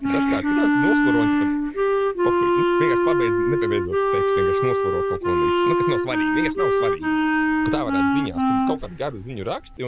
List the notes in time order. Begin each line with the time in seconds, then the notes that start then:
0.00 C#4
0.41 D4
1.73 G4
2.15 F4
3.89 G4
5.20 F4
6.08 D#4
6.54 G4
6.98 D#4
7.84 C#4
8.33 C4